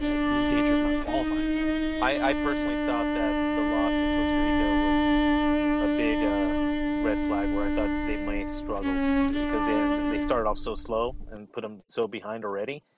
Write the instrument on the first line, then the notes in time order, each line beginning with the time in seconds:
viola
0.00 D4
1.07 D#4
2.12 D4
8.81 C#4
9.33 D4